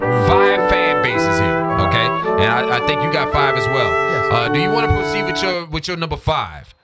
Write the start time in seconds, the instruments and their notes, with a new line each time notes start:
0.00 tuba G3, trombone B3, horn D4, trumpet G4
0.55 tuba F#3, trumpet A4
1.07 tuba E3, horn G4, trumpet B4
1.14 trombone E4
1.68 trumpet C#5
2.21 tuba F#3, trombone A3, horn A4, trumpet D5
2.80 trombone D4
3.31 tuba C#3, trombone G4, trumpet E5
4.41 tuba D3, trombone F#4, trumpet F#5
4.97 trombone E4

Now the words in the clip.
Five fan bases here. All right. okay, and I, I think you got five as well. Yes. Uh, do you want to proceed with your with your number five?